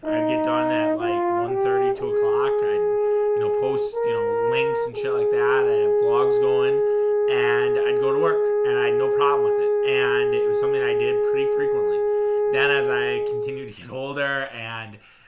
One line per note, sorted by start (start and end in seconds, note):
0.03 0.99 D#4
0.99 1.46 F4
1.46 1.95 G4
1.98 3.93 G#4
3.93 4.91 A#4
4.93 13.74 G#4